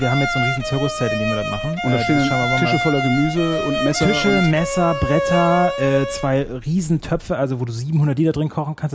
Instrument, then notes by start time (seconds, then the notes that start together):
violin
0.00 F5
0.59 D#5
1.76 F5
3.36 D#5
3.94 F5
4.55 C#5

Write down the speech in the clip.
Wir haben jetzt so ein riesen Zirkuszelt, in dem wir das machen. Und da äh, stehen Tische voller Gemüse und Messer. Tische, und Messer, Bretter, äh, zwei Riesentöpfe, also wo du 700 Liter drin kochen kannst.